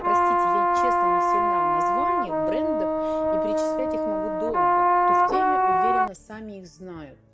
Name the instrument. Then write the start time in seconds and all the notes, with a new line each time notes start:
trombone
0.00 F4
2.27 D#4
4.53 F4
5.31 F#4